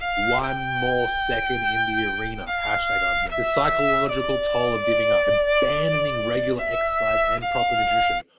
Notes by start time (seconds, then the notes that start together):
0.00 F5
0.43 G5
2.46 F5
3.31 E5
4.08 D5
6.58 E5
7.41 F5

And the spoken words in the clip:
one more second in the arena. Hashtag I'm here. The psychological toll of giving up, abandoning regular exercise and proper nutrition.